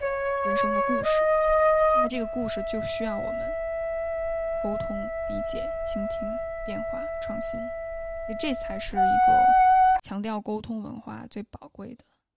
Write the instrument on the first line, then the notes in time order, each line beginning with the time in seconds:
flute
0.00 C#5
1.03 D#5
2.05 E5
8.93 F#5